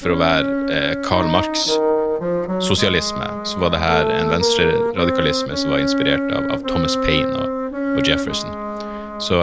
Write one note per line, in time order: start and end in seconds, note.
0.01 1.11 C#4
1.11 1.65 D#4
1.65 2.19 D#3
2.19 2.47 F3
2.47 2.74 F#3
2.76 3.86 G#3
3.86 4.39 A3
4.39 4.94 A#3
4.94 5.49 C4
5.50 6.60 C#4
6.63 7.71 C4
7.71 8.26 C#4
8.26 9.36 G#3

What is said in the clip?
for å være eh, Karl Marx' sosialisme, så var det her en venstreradikalisme som var inspirert av, av Thomas Paine og, og, Jefferson. Så